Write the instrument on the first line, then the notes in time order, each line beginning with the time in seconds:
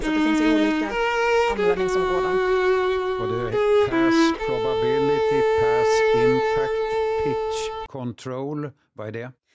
violin
0.02 D#4
0.90 A#4
1.56 G#4
1.76 F#4
3.51 G#4
3.91 E4
4.39 A4